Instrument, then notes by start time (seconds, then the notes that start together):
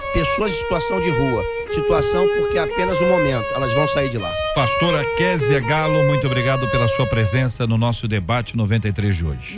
violin
0.00 C#5
0.42 A#4
1.67 G#4
2.70 A#4
2.90 C5
3.31 C#5
4.19 D#5
4.56 C#5
4.87 C5
4.97 A#4
5.39 G#4
5.62 A#4
5.82 C5
6.24 C#5